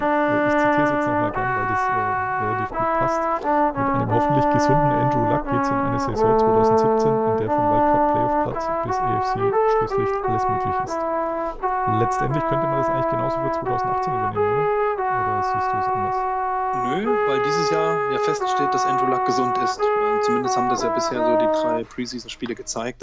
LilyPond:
\new Staff \with { instrumentName = "trombone" } { \time 4/4 \tempo 4 = 88 d'2 fis'2 | e'4 d'8 cis'8 d'2 | cis'4 a2 d'4~ | d'8 e'8 fis'8. g'16 a'8 g'8 fis'4 |
e'4 fis'4 e'2 | fis'4 gis'4 fis'2~ | fis'4 gis'2 fis'4~ | fis'4 gis'4 fis'8 e'8 dis'4 | }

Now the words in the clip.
Ich zitiere es jetzt nochmal gern, weil das relativ gut passt. Mit einem hoffentlich gesunden Andrew Luck geht es in eine Saison 2017, in der von Wildcard Playoff Platz bis AFC Schlusslicht alles möglich ist. Letztendlich könnte man das eigentlich genauso für 2018 übernehmen, oder? Oder siehst du es anders? Nö, weil dieses Jahr ja feststeht, dass Andrew Luck gesund ist. Äh, zumindest haben das ja bisher so die drei Preseason-Spiele gezeigt.